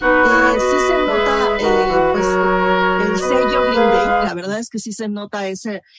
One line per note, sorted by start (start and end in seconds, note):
0.01 1.06 B3
0.01 0.28 D#4
0.01 0.53 F#4
0.01 0.28 B4
0.28 0.55 E4
0.28 0.54 C#5
0.53 1.07 F#4
0.53 2.13 B4
0.53 1.06 D#5
1.06 1.59 G#3
1.06 1.60 G#4
1.06 1.59 E5
1.59 1.86 D#3
1.59 3.73 F#4
1.59 2.14 F#5
1.87 2.14 E3
2.14 3.22 F#3
2.14 3.20 A#4
2.14 3.20 C#5
3.20 3.72 B3
3.20 4.28 B4
3.20 3.73 D#5
3.72 3.99 A#3
3.72 4.27 G#4
3.72 4.28 F5
4.03 4.28 G#3